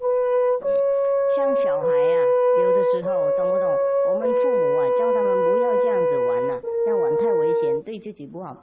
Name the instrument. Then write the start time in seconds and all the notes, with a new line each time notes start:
horn
0.00 B4
0.61 C#5
1.81 B4
3.02 C#5
4.21 B4
6.63 A#4